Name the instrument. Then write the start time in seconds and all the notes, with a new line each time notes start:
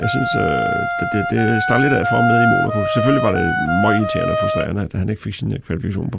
clarinet
0.00 F5
1.35 F#5
2.02 F5
2.67 D#5
3.33 F#5
3.66 F5
3.99 D#5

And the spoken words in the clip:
jeg synes, øh, det, det, det starter lidt af for ham nede i Monaco. Selvfølgelig var det meget irriterende og frustrerende, at han ikke fik sin øh, kvalifikation på